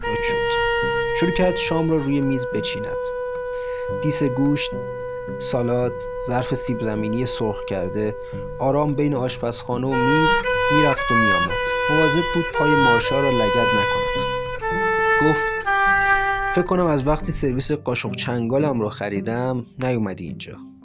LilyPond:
\new Staff \with { instrumentName = "oboe" } { \time 4/4 \tempo 4 = 115 ais'1 | b'1~ | b'1~ | b'1~ |
b'2. ais'4 | b'4 cis''4 b'2 | ais'4 b'2. | a'2 g'2 | }